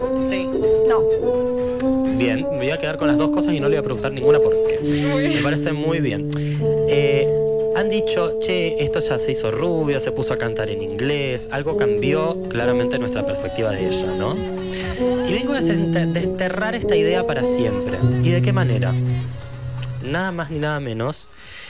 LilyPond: \new Staff \with { instrumentName = "tuba" } { \time 4/4 \tempo 4 = 100 c'4 a4 b4 c'4 | cis'4 d'4 gis4 a4 | d2. a4~ | a1~ |
a2.~ a8 gis8 | fis4 b4 cis'4 fis4~ | fis4 b4 e4 fis4 | gis8 ais8 b4 b,2 | }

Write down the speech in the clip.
Sí. No. Bien, me voy a quedar con las dos cosas y no le voy a preguntar ninguna por qué. Me parece muy bien. Eh, han dicho, che, esto ya se hizo rubia, se puso a cantar en inglés, algo cambió claramente nuestra perspectiva de ella, ¿no? Y vengo a desterrar esta idea para siempre. ¿Y de qué manera? Nada más ni nada menos